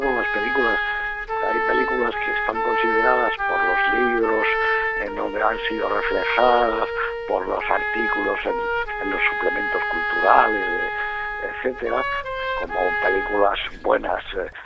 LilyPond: \new Staff \with { instrumentName = "oboe" } { \time 4/4 \tempo 4 = 142 gis'2. a'4~ | a'4 gis'4 a'2 | g'2 a'2 | ais'1~ |
ais'2 gis'2 | ais'4 gis'2.~ | gis'1 | cis''4 c''4 gis'2 | }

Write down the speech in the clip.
con las películas. Hay películas que están consideradas por los libros en donde han sido reflejadas, por los artículos en, los suplementos culturales, etcétera, como películas buenas eh,